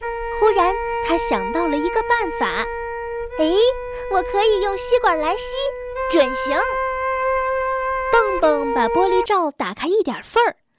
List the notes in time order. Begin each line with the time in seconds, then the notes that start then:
0.01 A#4
3.29 B4
5.95 C5
8.43 A#4